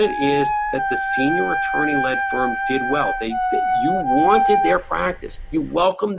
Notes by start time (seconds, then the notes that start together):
0.00 G#5
0.76 G5
3.28 F#5
4.02 G5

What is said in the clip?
it is that the senior attorney led firm did well. They, they, you wanted their practice. You welcomed